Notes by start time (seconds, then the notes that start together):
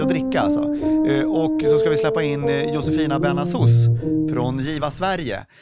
0.00 C4
0.39 D4
0.81 D#4
1.61 A3
2.42 A#3
2.83 D#3
3.19 F3
3.58 A#2
4.02 D#3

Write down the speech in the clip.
att dricka. Alltså. Eh, och så ska vi släppa in eh, Josefina Benazus från Giva Sverige.